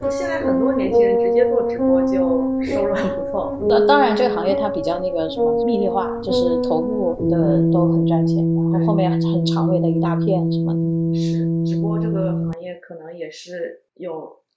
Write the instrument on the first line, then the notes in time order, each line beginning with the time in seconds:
tuba
0.01 C#4
0.42 C4
0.90 A#3
1.77 C4
2.69 C#4
3.60 G#3
4.48 C#4
5.36 A#3
6.28 B3
7.19 E3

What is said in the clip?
现在很多年轻人直接做直播就收入很不错。那当然，这个行业它比较那个什么密闭化，就是头部的嗯都很赚钱，然后后面很长尾的一大片什么的。是直播这个行业可能也是有